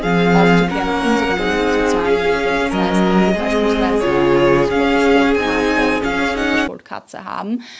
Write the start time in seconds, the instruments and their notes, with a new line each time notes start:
0.00 cello F3, viola C4, violin G#4 F5
0.69 cello A#3, viola C#4, violin A#4 F#5
1.37 cello C4, viola D#4, violin G#4
2.01 viola C#4, cello C#4, violin F5
2.69 cello F#3, violin A#4 D#5
3.33 cello G#3, viola C4, violin G#4
4.00 cello C#3, viola F4, violin C#5
4.69 cello C#4, viola C#4, violin F5
5.34 cello C4, viola D#4, violin G#5
6.00 viola C#4, cello C#4, violin F5
6.35 viola D#4, violin F#5